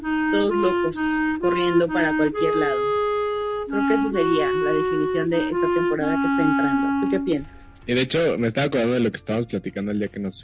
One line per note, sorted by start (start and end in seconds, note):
0.00 0.46 D#4
0.47 0.92 F4
0.92 1.38 D#4
1.39 1.85 F4
1.85 2.31 D#4
2.32 3.67 G#4
3.67 4.11 C#4
4.11 5.26 F#4
5.29 5.50 D#4
5.50 5.96 F4
5.97 7.35 C#4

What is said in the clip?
todos locos corriendo para cualquier lado. Creo que esa sería la definición de esta temporada que está entrando. ¿Tú qué piensas? Y de hecho, me estaba acordando de lo que estábamos platicando el día que nos